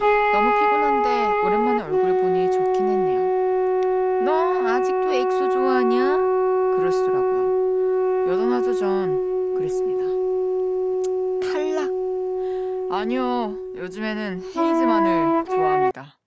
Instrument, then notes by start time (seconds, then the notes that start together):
saxophone
0.00 G#4
1.84 F#4
14.52 E4
15.46 F#4